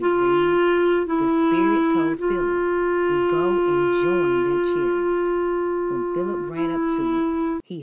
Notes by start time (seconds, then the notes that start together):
0.00 F4
1.06 E4
2.18 F4
6.53 E4